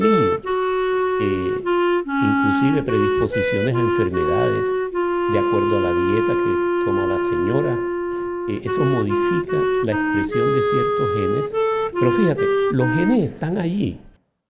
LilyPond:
\new Staff \with { instrumentName = "clarinet" } { \time 4/4 \tempo 4 = 146 a'4 fis'2. | f'4 cis'2 fis'4 | b'4 f'4 fis'2 | f'1~ |
f'1~ | f'4 fis'4 f'4 fis'4 | dis'4 gis'2. | a'4 f'4 g'4 dis'4 | }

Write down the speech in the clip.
niño, eh, inclusive predisposiciones a enfermedades de acuerdo a la dieta que toma la señora. Eh, eso modifica la expresión de ciertos genes. Pero fíjate, los genes están allí.